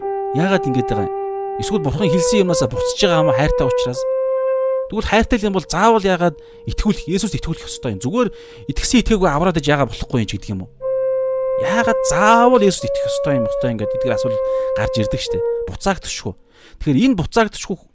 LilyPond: \new Staff \with { instrumentName = "horn" } { \time 4/4 \tempo 4 = 122 g'1 | b'4 c''8 b'8 c''4 b'4 | c''2 ais'2~ | ais'1~ |
ais'1~ | ais'2 c''2~ | c''2 cis''2 | c''2. ais'4 | }